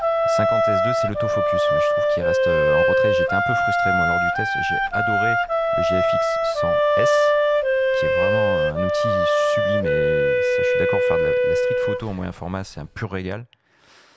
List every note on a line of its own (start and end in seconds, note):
0.00 1.09 E5
1.14 2.20 D5
2.20 3.28 C5
3.28 4.33 F5
4.33 4.88 G5
4.91 5.45 F5
5.48 6.55 E5
6.55 7.62 D5
7.62 8.71 C5
8.74 9.82 D5
9.82 12.00 B4